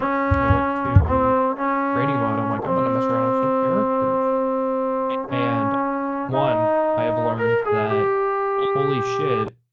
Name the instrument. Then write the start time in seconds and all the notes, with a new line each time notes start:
trombone
0.00 C#4
1.07 C4
1.56 C#4
2.65 C4
5.28 C#4
6.32 D#4
7.37 A#4
7.65 G#4
7.89 G4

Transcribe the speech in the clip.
I went to training mode. I'm like, I'm gonna mess around with some characters. And one, I have learned that holy shit,